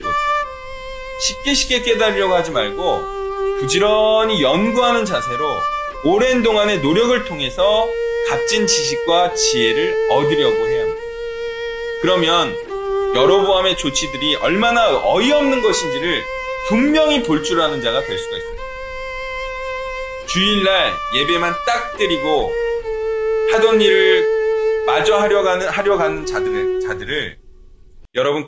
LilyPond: \new Staff \with { instrumentName = "viola" } { \time 4/4 \tempo 4 = 71 d''8 c''4. b'4 g'4~ | g'4 c''4 d''4 c''4~ | c''4 ais'2 a'4~ | a'4 ais'2 g'4 |
c''2 b'4 c''4 | ais'2 c''2 | d''2 c''8 ais'8 a'4~ | a'2~ a'8 g'8 fis'4 | }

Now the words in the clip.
그것도 쉽게 쉽게 깨달으려고 하지 말고 부지런히 연구하는 자세로 오랜 동안의 노력을 통해서 값진 지식과 지혜를 얻으려고 해야 합니다. 그러면 여러보암의 조치들이 얼마나 어이없는 것인지를 분명히 볼줄 아는 자가 될 수가 있습니다. 주일날 예배만 딱 드리고 하던 일을 마저 하려 가는 하려 가는 자들을 자들을 여러분